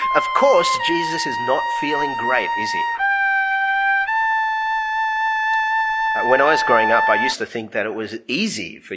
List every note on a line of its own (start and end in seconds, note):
0.00 0.79 C6
0.79 2.98 A#5
2.98 4.06 G5
4.06 7.33 A5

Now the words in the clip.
Of course, Jesus is not feeling great, is he? Uh, when I was growing up, I used to think that it was easy for